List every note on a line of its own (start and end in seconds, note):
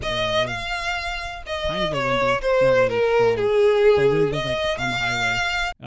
0.02 0.47 D#5
0.47 1.43 F5
1.46 1.93 D#5
1.93 2.41 C#5
2.41 2.89 C5
2.89 3.36 A#4
3.36 4.32 G#4
4.32 4.78 D#5
4.78 5.73 F5